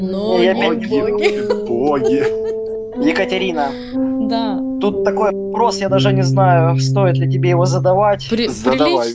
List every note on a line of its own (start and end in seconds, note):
0.00 0.98 F#3
1.00 1.98 G#3
1.98 2.95 A3
2.95 3.92 B3
3.92 4.90 C4
4.91 5.88 G3
5.88 7.85 C3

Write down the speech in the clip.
Ноги Я боги. боги. Екатерина, Да. тут такой вопрос, я даже не знаю, стоит ли тебе его задавать. При- Задавай.